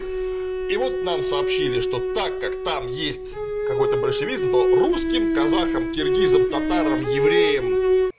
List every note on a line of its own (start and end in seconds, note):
0.00 3.31 F#4
3.32 4.36 G#4
4.36 4.89 F#4
4.91 5.98 E4
5.99 6.50 F#4
6.50 7.02 D#4
7.02 7.55 G#4
7.59 8.10 F#4